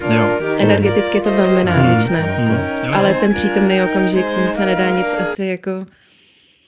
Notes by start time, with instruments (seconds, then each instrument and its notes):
0.00 cello A#3, horn D4, violin F4, clarinet A#4
0.39 cello D#3, horn D#4, violin G4
0.59 violin A4, clarinet C5
0.81 cello A#3, horn F4, violin A#4, clarinet D5
1.22 cello A3, violin C5, clarinet D#5
1.46 cello A#3, horn G4
1.63 cello D4, horn F4, violin A#4, clarinet F5
2.06 cello D#4, horn D#4, clarinet G5
2.49 cello C#4
2.88 cello C4, violin C5, clarinet G#5
3.31 cello D4, horn F4, violin A#4
3.69 cello D#4, horn D#4, clarinet G5
4.14 cello G#3, violin C5, clarinet G#5
4.55 cello A#3, violin A#4, clarinet F5
4.78 cello G#3
4.95 cello A#3, horn D4
5.17 violin G#4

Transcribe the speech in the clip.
Jo. Energeticky je to velmi náročné. Mm, to... Ale ten přítomný okamžik, tomu se nedá nic asi jako